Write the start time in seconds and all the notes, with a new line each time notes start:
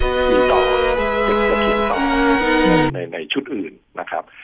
0.00 B3 F#4 B4 D#5
0.51 A#3
0.94 G#3 G#4 E5
1.92 A#3 C#4 A#4 F#5
2.38 B3 D#4